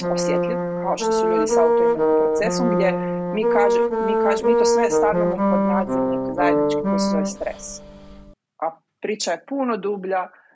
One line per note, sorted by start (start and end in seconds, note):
0.00 0.98 F3
0.98 1.47 A3
1.47 1.96 A#3
1.96 2.42 D#3
2.42 3.40 F3
3.40 3.89 A#3
3.89 4.38 A3
4.42 4.89 A#3
4.89 5.11 D#3
5.11 5.36 F3
5.36 5.85 G3
5.85 6.33 C3
6.36 6.82 D3
6.82 7.31 G3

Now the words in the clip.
osjetljiv, kao što su ljudi s autoimunim procesom, gdje mi, kaže, mi, kaže, mi to sve stavljamo pod nadzivnik zajednički koji se zove stres. A priča je puno dublja,